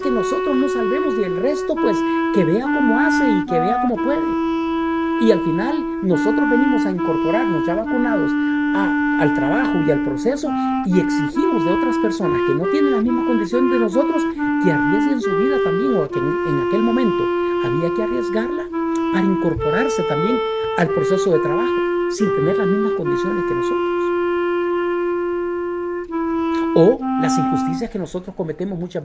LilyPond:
\new Staff \with { instrumentName = "clarinet" } { \time 4/4 \tempo 4 = 69 fis'2 e'4 d'4 | b8 e'2~ e'8 d'4 | e'4 d'2. | c'8 d'8 e'4 f'8 g'8 e'8 f'8 |
e'8 d'4 g'4 f'4.~ | f'4. e'4 a'4. | g'8 f'4 g'4 f'4.~ | f'2 e'4 c'4 | }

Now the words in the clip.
que nosotros nos salvemos y el resto pues que vea cómo hace y que vea cómo puede. Y al final nosotros venimos a incorporarnos ya vacunados al trabajo y al proceso y exigimos de otras personas que no tienen las mismas condiciones de nosotros que arriesguen su vida también o que en aquel momento había que arriesgarla para incorporarse también al proceso de trabajo sin tener las mismas condiciones que nosotros. O las injusticias que nosotros cometemos muchas